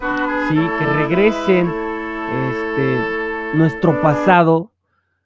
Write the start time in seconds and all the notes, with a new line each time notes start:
0.00 B3 D4 F#4 B4
0.27 G#4
0.54 A3 E4 A4 C#5
0.81 D5
1.09 G#3 B4 E5
1.61 A3 A4 C#5
3.80 B3 D4 D5
4.10 G#4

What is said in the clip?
¿sí? Que regresen este, nuestro pasado